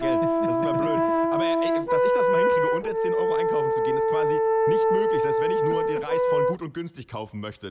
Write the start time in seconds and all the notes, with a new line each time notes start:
0.00 E4
1.86 B4
2.83 A4
6.07 B4